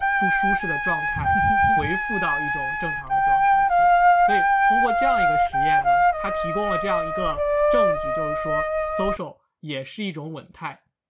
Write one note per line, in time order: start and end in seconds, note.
0.00 0.58 G5
0.58 1.20 G#5
1.23 1.81 G5
1.81 3.03 G#5
3.08 3.69 G5
3.69 4.28 F5
4.28 4.87 G5
4.87 5.48 F5
5.52 5.82 G5
5.84 6.12 F5
6.12 7.34 D#5
7.36 7.93 D5
7.93 9.15 D#5